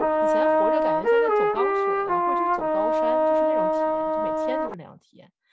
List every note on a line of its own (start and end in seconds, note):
0.00 1.04 D#4
1.04 1.28 A#4
1.28 1.54 G#4
1.55 2.08 G4
2.08 2.59 F4
2.59 4.70 D#4